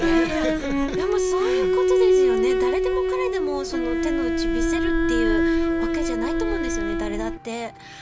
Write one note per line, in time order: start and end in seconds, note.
0.00 0.28 E4
0.28 0.59 D#4
0.60 0.89 C#4
0.89 3.67 F#4
3.71 7.37 E4